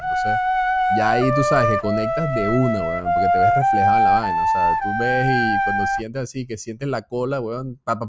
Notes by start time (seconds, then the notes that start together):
0.00 F#5
1.20 D5
1.82 E5
3.03 F5
3.60 G5
4.21 A5
4.80 G5